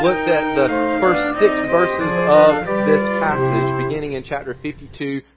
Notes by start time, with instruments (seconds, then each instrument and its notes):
0.00 double bass D#4, cello D#4, saxophone A#4, trumpet G5
0.67 double bass A3, saxophone C5, trumpet F5
1.02 double bass B3, cello D4, saxophone D5
1.34 double bass C4, cello D#4, trumpet D#5
1.66 cello G4, saxophone C5
1.99 double bass F3, cello G#4, trumpet D5
2.31 cello D4, saxophone B4, trumpet D#5
2.46 saxophone A4, trumpet F5
2.64 double bass G3, cello G4, saxophone B4, trumpet D5
2.98 cello F4
3.28 double bass C3, cello E4, saxophone G4, trumpet C5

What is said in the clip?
looked at the first six verses of this passage, beginning in chapter 52,